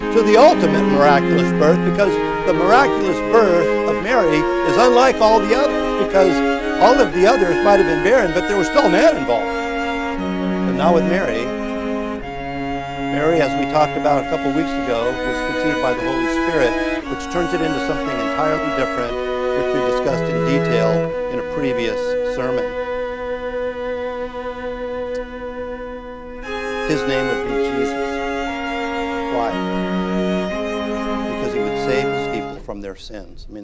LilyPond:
<<
  \new Staff \with { instrumentName = "violin" } { \time 4/4 \tempo 4 = 59 gis'2 ais'4 c''4 | cis''4 dis''4 f''8 fis''8 gis''4 | fis''4 f''4 dis''2 | f''2~ f''8. fis''4 gis''16~ |
gis''8. fis''4 e''4 dis''4 e''16~ | e''8. fis''2.~ fis''16~ | fis''2 gis''8 fis''8 f''4~ | f''4 dis''2 f''4 | }
  \new Staff \with { instrumentName = "violin" } { \time 4/4 dis'4 f'8 gis'4 g'8 gis'4 | ais'4 gis'2 ais'4~ | ais'2. gis'4~ | gis'2~ gis'8. b'4~ b'16~ |
b'8. cis''2 b'4~ b'16~ | b'1~ | b'2 gis'2 | ais'2 gis'2 | }
  \new Staff \with { instrumentName = "viola" } { \time 4/4 c'2 dis'2 | f'4 dis'4 cis'8 dis'8 f'4 | dis'4 cis'2 c'4 | cis'2~ cis'8. dis'4 e'16~ |
e'16 dis'8 cis'2 fis'4 gis'16~ | gis'8. dis'2.~ dis'16~ | dis'2. cis'4~ | cis'2 c'4 gis4 | }
  \new Staff \with { instrumentName = "cello" } { \time 4/4 gis8 g8 f4 dis4 gis4 | ais4 c'4 cis'4 d'4 | dis'4 ais4 fis4 gis4 | cis2 cis'8. b4 e'16~ |
e'8. ais2 b4 e16~ | e8. b2.~ b16~ | b2 c'4 cis'4 | ais4 fis4 gis4 cis4 | }
>>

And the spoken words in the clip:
to the ultimate miraculous birth because the miraculous birth of Mary is unlike all the others because all of the others might have been barren, but there was still a man involved. But not with Mary. Mary, as we talked about a couple of weeks ago, was conceived by the Holy Spirit, which turns it into something entirely different, which we discussed in detail in a previous sermon. His name would be Jesus. Why? Because he would save his people from their sins. I mean,